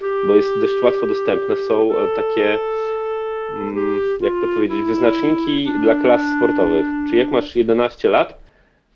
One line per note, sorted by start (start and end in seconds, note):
0.00 1.86 G4
1.86 3.73 A4
3.73 4.19 G4
4.19 4.66 F4
4.66 5.60 E4
5.62 7.49 D4